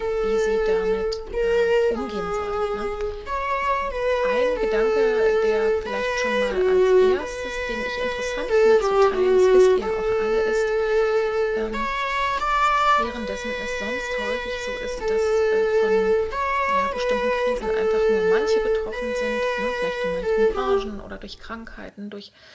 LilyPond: \new Staff \with { instrumentName = "viola" } { \time 4/4 \tempo 4 = 92 a'2 ais'4 gis'4~ | gis'4 cis''4 b'4 a'4~ | a'4 b'4 fis'4 b'4~ | b'4 a'8 g'8 fis'4 a'4~ |
a'2 cis''4 d''4 | b'2. a'4~ | a'4 cis''4 b'4 a'4~ | a'4 b'2 a'8 g'8 | }